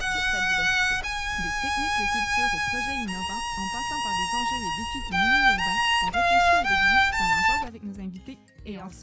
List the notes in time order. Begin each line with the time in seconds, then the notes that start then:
0.00 F#5
1.03 G#5
3.07 A#5
5.11 G5
5.57 A#5
6.13 F5
6.64 G5
7.12 A5